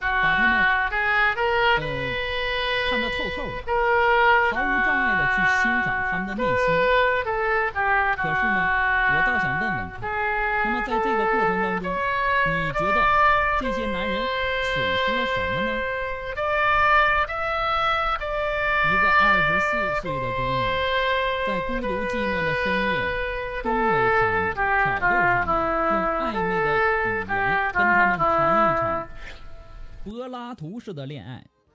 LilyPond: \new Staff \with { instrumentName = "oboe" } { \time 4/4 \tempo 4 = 66 fis'4 gis'8 ais'8 b'2 | ais'4 fis'2 b'4 | a'8 g'8 fis'2 gis'4 | a'4 cis''4 d''4 c''4~ |
c''2 d''4 e''4 | d''2 c''2 | b'2 a'4 g'8 f'8 | e'4 a'4 g'8 f'8 e'4 | }